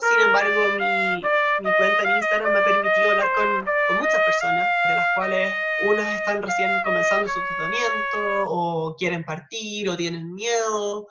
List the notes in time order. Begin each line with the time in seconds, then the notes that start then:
0.02 A#4
0.40 D5
0.79 F5
1.22 D5
1.64 D#5
2.03 F5
2.21 D#5
2.43 D5
2.83 D#5
3.21 C5
3.66 D5
4.02 D#5
4.40 F5
5.21 D#5
6.47 F5
6.84 D#5
7.26 C#5